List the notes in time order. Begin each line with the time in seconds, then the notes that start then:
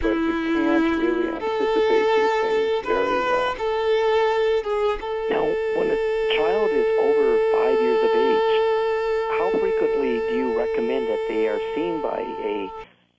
0.01 E4
1.40 A4
2.84 B4
3.58 A4
4.63 G#4
5.00 A4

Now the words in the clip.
But you can't really anticipate these things very well. Now, when a child is over five years of age, how frequently do you recommend that they are seen by a